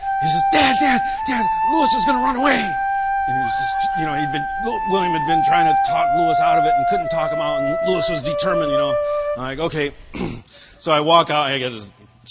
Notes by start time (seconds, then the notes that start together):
0.00 G5
1.16 A5
2.36 G5
4.69 A5
5.28 G5
5.87 F5
7.03 E5
8.22 D5